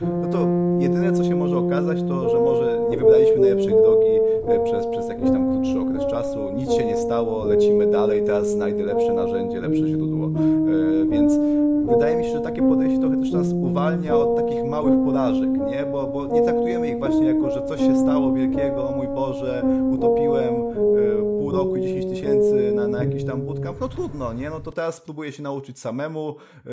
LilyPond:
\new Staff \with { instrumentName = "tuba" } { \time 4/4 \tempo 4 = 81 f2. ais4 | a8 g8 a4 ais4 c'4 | cis'4 ais4 gis2 | ais4 dis4 dis'4 d'4 |
ais4 c'4 f4 ais4 | c'4 cis'4 ais4 dis'8 cis'8 | c'4 cis'4. c'8 ais4 | gis4 fis4 gis4 cis4 | }